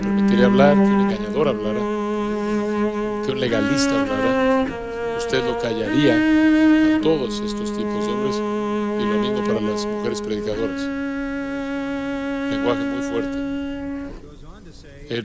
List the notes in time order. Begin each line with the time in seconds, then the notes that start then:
0.00 G3
1.12 G#3
3.50 C#4
4.06 C4
4.68 A#3
5.86 D#4
7.00 G#3
10.55 C#4